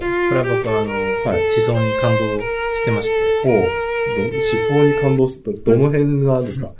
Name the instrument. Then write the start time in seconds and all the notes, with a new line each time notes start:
violin
0.00 F4
0.43 G4
0.66 A4
0.86 A#4
1.31 A4
1.73 C5
2.38 A#4
3.03 A4
3.47 A#4
4.30 A4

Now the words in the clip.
これは僕はあの、はい思想に感動してまして、ほう。ど、思想に感動すると、どの辺がですか？